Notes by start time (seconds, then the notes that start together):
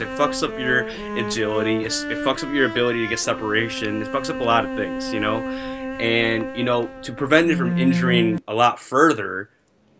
0.00 C4
0.47 A3
0.96 G#3
1.36 A3
1.87 D4
2.34 E4
2.79 F4
3.24 C4
7.45 F3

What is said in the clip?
It fucks up your agility. It, it fucks up your ability to get separation. It fucks up a lot of things, you know. And, you know, to prevent him from injuring a lot further,